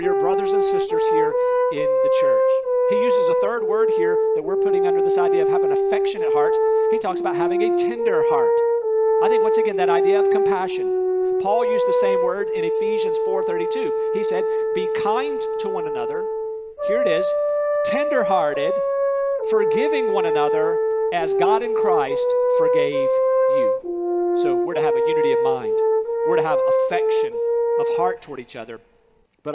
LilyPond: \new Staff \with { instrumentName = "horn" } { \time 4/4 \tempo 4 = 68 g'4 a'8 b'8 c''4 b'4 | a'4 g'2 a'4 | f'4 ais'4 a'4 g'4 | fis'4 b'4 a'2~ |
a'2. d''4~ | d''4 cis''4 a'2 | g'8 a'8 b'4 c''4 f'4 | ais'4 a'8 ais'8 c''8 a'8 ais'4 | }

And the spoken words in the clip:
your brothers and sisters here in the church? He uses a third word here that we're putting under this idea of having affectionate hearts. He talks about having a tender heart. I think once again that idea of compassion. Paul used the same word in Ephesians 4:32. He said, "Be kind to one another." Here it is, tenderhearted, forgiving one another as God in Christ forgave you. So we're to have a unity of mind. We're to have affection of heart toward each other. But